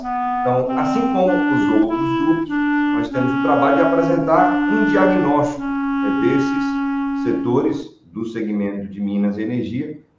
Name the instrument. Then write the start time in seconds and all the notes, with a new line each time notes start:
clarinet
0.00 B3
0.65 C4
1.24 D4
1.86 E4
2.46 D4
3.09 C#4
4.32 D4
5.56 C#4